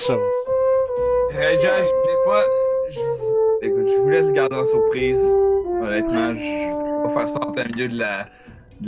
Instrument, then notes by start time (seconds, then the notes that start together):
horn
0.00 B4
0.45 C5
0.88 B4
1.34 C5
2.95 A#4
3.18 A4
3.61 G4
4.52 A4
4.96 G4
5.64 F4
5.89 E4
6.33 D4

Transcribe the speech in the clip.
chose. Raja, je voulais pas. je- Écoute, je voulais le garder en surprise. Honnêtement, je vais pas faire ça en plein milieu de la, de